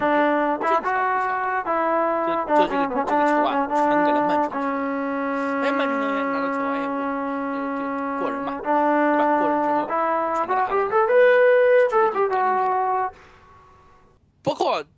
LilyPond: \new Staff \with { instrumentName = "trombone" } { \time 4/4 \tempo 4 = 146 d'4. e'8 fis'2 | e'2 d'8 cis'8 b16 cis'16 d'8~ | d'8 cis'8 d'2 cis'4~ | cis'1~ |
cis'1~ | cis'4 d'2. | e'4. fis'8 g'8 a'8 b'4~ | b'4 a'8 g'8 fis'2 | }